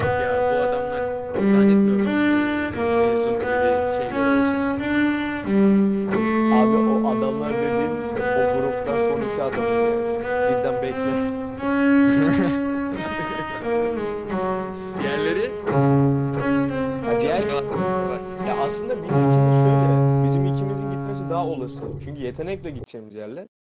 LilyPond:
\new Staff \with { instrumentName = "double bass" } { \time 4/4 \tempo 4 = 88 b2 g4 d'4 | ais4 b4 cis'4 d'4 | g4 a2 ais4 | b4 ais8 gis8 ais4 b4 |
c'4 cis'2 dis'4 | ais8 gis8 fis4 gis4 cis4 | cis'8 c'8 ais8 gis8 fis4 gis4 | cis1 | }